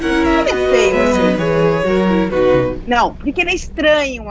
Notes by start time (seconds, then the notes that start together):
0.00 C#4 E4 A#4 F#5
0.24 E5
0.44 B3 F#4 B4 D#5
0.70 A#3
0.91 G#3 B3 E5
1.13 F#3 D#5
1.37 E3 G#4 C#5
1.83 F#3 F#4 A#4
2.08 E4
2.29 B2 D#4 F#4 B4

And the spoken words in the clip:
assim: por que ele é feio assim? Hum. Não, porque ele é estranho